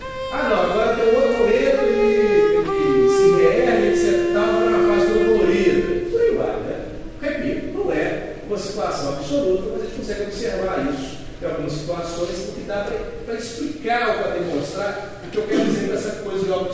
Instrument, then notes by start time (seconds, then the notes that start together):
viola
0.00 C5
0.87 A#4
1.76 G#4
2.66 G4
3.55 F4
6.17 D#4